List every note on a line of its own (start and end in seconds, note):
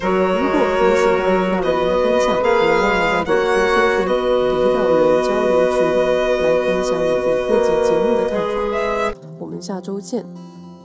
0.00 0.41 F#3
0.00 2.41 F#4
0.00 1.63 A#4
0.00 1.61 C#5
0.41 0.78 G#3
0.78 1.18 A#3
1.22 1.62 F#3
1.62 2.42 B3
1.62 3.26 B4
1.62 2.43 D#5
2.41 2.82 A#3
2.41 3.22 G#4
2.41 3.24 F5
2.84 3.24 G#3
3.25 4.06 A#3
3.25 8.31 F#4
3.25 4.06 C#5
3.25 4.06 F#5
4.06 7.49 B3
4.06 9.13 B4
4.06 8.71 D#5
7.49 8.30 A#3
8.31 9.12 G#3
8.31 9.12 G#4
8.71 9.12 E5